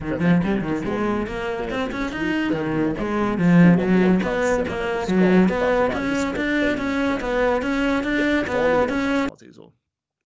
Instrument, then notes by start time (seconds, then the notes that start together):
cello
0.00 D#3
0.20 F3
0.43 G3
0.61 D#3
0.85 G#3
1.27 A#3
1.69 C4
1.91 C#4
2.12 D#4
2.52 D#3
2.98 G#3
3.38 F3
3.78 F#3
4.22 B3
4.68 A#3
5.07 F#3
5.49 B3
5.92 C#4
6.36 D4
6.77 C#4
7.20 B3
7.62 C#4
8.03 D4
8.46 B3
8.88 C#4